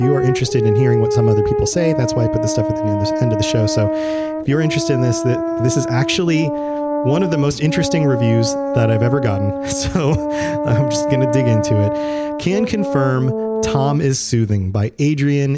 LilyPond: \new Staff \with { instrumentName = "horn" } { \time 4/4 \tempo 4 = 137 fis'4 gis'2. | dis'1~ | dis'2~ dis'16 e'4.~ e'16~ | e'2~ e'16 d'4.~ d'16~ |
d'4~ d'16 cis'2~ cis'8.~ | cis'2. d'4~ | d'1~ | d'8 b8 cis'4 a2 | }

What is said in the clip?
you are interested in hearing what some other people say, that's why I put this stuff at the end of the show. So if you're interested in this, that this is actually one of the most interesting reviews that I've ever gotten. So I'm just going to dig into it. Can confirm Tom is Soothing by Adrian